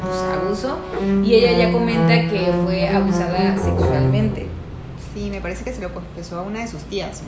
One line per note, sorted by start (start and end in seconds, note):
0.00 0.94 F#3
0.97 1.44 G3
1.44 1.91 F3
1.92 2.39 E3
2.39 2.86 F3
2.87 3.09 G3
3.09 3.32 F3
3.34 3.58 G3
3.59 3.82 F2
3.84 4.31 C3